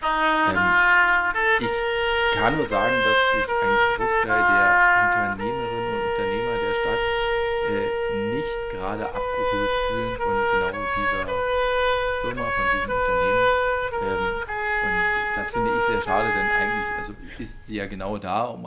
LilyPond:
\new Staff \with { instrumentName = "oboe" } { \time 4/4 \tempo 4 = 112 dis'4 f'4. a'8 ais'4~ | ais'4 c''4. ais'4 a'8 | f'2 ais'2~ | ais'1~ |
ais'4 b'2 ais'4 | cis''4 b'2 cis''4 | b'2 ais'4 gis'4~ | gis'4 ais'4 gis'2 | }